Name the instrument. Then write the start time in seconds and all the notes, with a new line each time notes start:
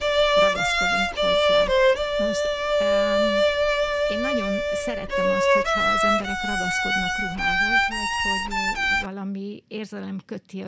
violin
0.00 D5
0.55 F5
1.16 D5
1.67 C5
1.95 D5
5.10 C#5
5.64 E5
6.23 F#5
7.37 G5
7.90 A#5
8.51 A5
8.75 G5